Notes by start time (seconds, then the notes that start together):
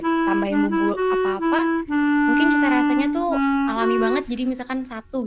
0.00 E4
0.48 D4
0.68 E4
0.93 F#4
1.37 E4
1.87 D4
3.27 C#4
3.75 F#4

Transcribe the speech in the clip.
ditambahin bumbu apa-apa, mungkin cita rasanya tuh alami banget jadi misalkan satu